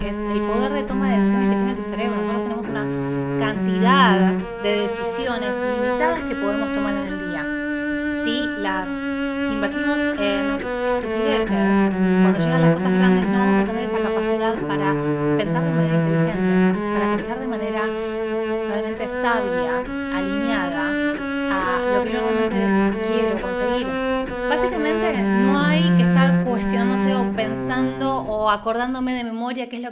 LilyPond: \new Staff \with { instrumentName = "cello" } { \time 4/4 \tempo 4 = 68 gis4 g4 gis4 cis4 | fis4 ais4 b4 cis'4 | d'2 cis'4 d'8 cis'8 | b8 a8 g8 fis8 e8 fis8 g8 a8~ |
a8 d4 e4 fis8 gis8 a8~ | a4. b4 cis'4 d'8 | cis'8 b8 a8 g8 a8 b8 c'8 b8 | a8 g8 f4 g4 c4 | }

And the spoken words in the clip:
Es el poder de toma de decisiones que tiene tu cerebro. Nosotros tenemos una cantidad de decisiones limitadas que podemos tomar en el día. Si las invertimos en estupideces, cuando llegan las cosas grandes no vamos a tener esa capacidad para pensar de manera inteligente, para pensar de manera realmente sabia, alineada a lo que yo realmente quiero conseguir. Básicamente no hay que estar cuestionándose o pensando o acordándome de memoria qué es lo